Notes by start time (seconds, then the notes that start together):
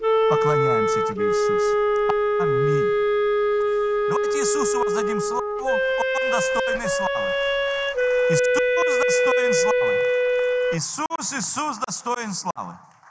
0.00 A4
1.15 G#4
5.64 C5
6.83 C#5
7.95 B4